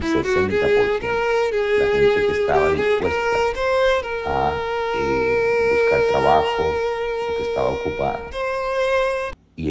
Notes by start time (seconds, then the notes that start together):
0.01 E4
0.24 F#4
0.50 G#4
1.01 A#4
1.51 G#4
2.52 G4
2.76 G#4
3.03 A#4
3.55 C5
4.02 A#4
8.31 C5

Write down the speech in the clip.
60%. La gente que estaba dispuesta a eh, buscar trabajo o que estaba ocupada. Y